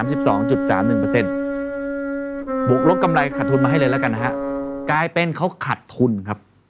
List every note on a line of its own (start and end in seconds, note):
0.00 2.45 C#4
2.45 3.28 C4
3.29 4.11 C#4
4.14 4.95 C#3